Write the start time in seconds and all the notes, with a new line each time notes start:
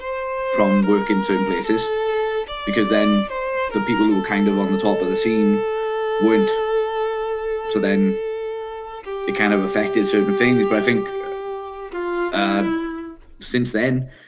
0.00 C5
0.82 A#4
1.64 A4
2.47 D5
3.28 C5
3.69 A#4
4.10 A4
9.04 G4
11.92 F4
12.34 E4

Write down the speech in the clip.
from working certain places because then the people who were kind of on the top of the scene weren't so then it kind of affected certain things but I think uh since then